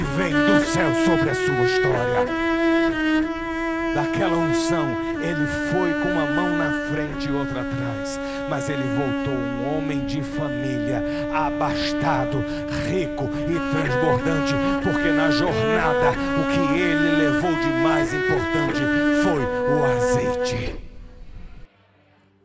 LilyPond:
\new Staff \with { instrumentName = "cello" } { \time 4/4 \tempo 4 = 93 cis'8 d'8 e'4 fis'4 b8 e'8~ | e'8 dis'8 e'2. | d'2. cis'4~ | cis'1 |
d'1~ | d'4 cis'8 b8 cis'4 d'4 | a8 b8 cis'4 d'4 e'4 | fis'8 e'8 d'4 b2 | }